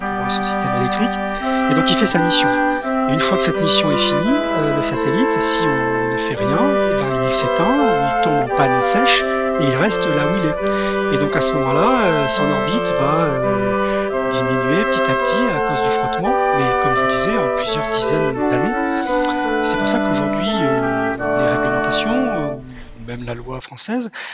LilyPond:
<<
  \new Staff \with { instrumentName = "flute" } { \time 4/4 \tempo 4 = 85 d''2 e''4 g''4 | e''4 d''4 e''4 c''4~ | c''4 d''4 e''4 f''4 | g''8 f''8 e''4 d''2 |
e''2 d''2 | e''2 fis''4 g''8 fis''8 | e''2 fis''2 | e''2 d''2 | }
  \new Staff \with { instrumentName = "oboe" } { \time 4/4 g'1~ | g'8 c''8 b'2 a'4~ | a'4 b'4 c''2 | d''4. c''4. b'4 |
c''2. b'4 | c''2. d''4~ | d''4 cis''8 b'8 a'4 b'4~ | b'4 a'8 g'8 fis'2 | }
  \new Staff \with { instrumentName = "clarinet" } { \time 4/4 b2 c'4 d'4 | c'8 g'4 f'8 e'2~ | e'4 g'2 a'4 | g'2 a'4 g'4~ |
g'4 a'2 g'4~ | g'2 a'4 g'4~ | g'4 a'8 g'8 fis'8 e'8 d'4~ | d'4 cis'4 a2 | }
  \new Staff \with { instrumentName = "bassoon" } { \time 4/4 g2 c'4 b4 | c'4 g4 gis4 a4~ | a4 g4 c'8 b8 a4 | b4 c'4 f4 g4 |
c'8 b8 a8 g8 f4 g4 | c4 c'8 b8 a4 b4 | c'8 b8 a4 d'8 cis'8 b8 a8 | g4 a4 d2 | }
>>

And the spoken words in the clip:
pour son système électrique, et donc il fait sa mission. Et une fois que cette mission est finie, euh, le satellite, si on ne fait rien, eh ben, il s'éteint ou il tombe en panne sèche et il reste là où il est. Et donc à ce moment-là, euh, son orbite va euh, diminuer petit à petit à cause du frottement, mais comme je vous disais, en plusieurs dizaines d'années. C'est pour ça qu'aujourd'hui, les réglementations, ou même la loi française,